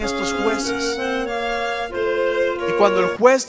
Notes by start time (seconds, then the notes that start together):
0.00 C#4 G#4 F5
0.33 C4
0.63 A#3 A#4 F#5
0.95 C4 C5
1.25 A#3 C#5 F5
1.89 A3 F4 C5
2.55 A#3 A#4 C#5